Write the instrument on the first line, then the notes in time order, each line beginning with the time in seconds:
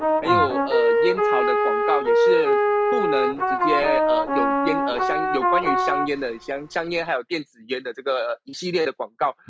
trombone
0.00 D#4
0.27 F4
0.49 C#4
0.70 A#4
1.17 G#4
2.05 A#4
2.44 G#4
3.39 F#4
3.60 F4
3.83 D#4
4.26 C#4
4.98 F#4
5.41 F4
5.65 F#4